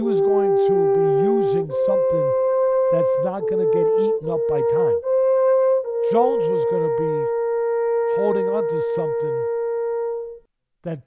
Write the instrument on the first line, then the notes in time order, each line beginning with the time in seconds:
horn
0.00 G4
1.69 C5
3.38 A4
4.23 A#4
5.02 C5
5.84 A#4